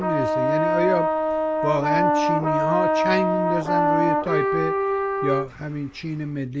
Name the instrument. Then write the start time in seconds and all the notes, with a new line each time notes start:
trombone
0.00 D#4
1.81 D4
2.43 D#4
3.65 D4
4.26 G4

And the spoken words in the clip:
می‌رسه؟ یعنی آیا واقعا چینی ها چنگ میندازن روی تایپه یا همین چین ملی